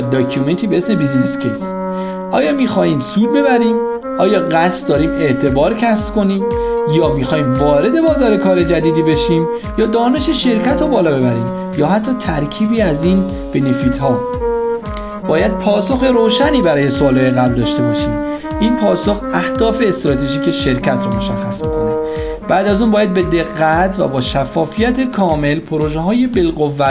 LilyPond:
\new Staff \with { instrumentName = "bassoon" } { \time 4/4 \tempo 4 = 75 cis4 cis'4 fis4 gis4 | ais4 c'4 cis'4 gis4 | ais4 c'4 cis'4 ais4 | gis4 f4 fis4 gis4 |
cis4 cis'8 b8 ais8 gis8 fis4 | b4 cis'4 d'4 dis'4 | c'4 cis'4 g4 dis4 | gis1 | }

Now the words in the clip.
document ی به اسم business case. آیا می‌خواهیم سود ببریم؟ آیا قصد داریم اعتبار کسب کنیم؟ یا می‌خوایم وارد بازار کار جدیدی بشیم؟ یا دانش شرکت رو بالا ببریم؟ یا حتی ترکیبی از این بنفیت ها باید پاسخ روشنی برای سوالهای قبل داشته باشیم. این پاسخ اهداف استراتژیک شرکت رو مشخص می‌کنه. بعد از اون باید به دقت و با شفافیت کامل پروژه های بالقوه